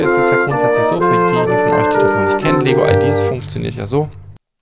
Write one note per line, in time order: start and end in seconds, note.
0.00 0.48 C4
0.00 0.49 F4
0.00 0.48 A4
0.00 0.50 F5
0.50 0.96 A#3
0.50 0.73 D4
0.50 0.96 A#4
0.50 0.97 D5
0.73 0.97 D#4
0.96 1.44 F3
0.96 1.34 F4
0.96 2.15 A4
0.96 1.46 C5
1.34 1.46 D#4
1.45 1.93 F#3
1.45 2.42 D4
1.45 1.70 D5
1.71 1.93 C5
1.93 2.41 G3
1.93 2.41 A#4
2.17 2.38 G4
2.38 2.87 D3
2.38 2.64 C4
2.38 2.85 F#4
2.38 2.65 A4
2.64 3.36 A#3
2.64 3.37 G4
2.85 3.35 G2
2.85 3.33 D4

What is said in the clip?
Es ist ja grundsätzlich so, für diejenigen von euch, die das noch nicht kennen, Lego Ideas funktioniert ja so.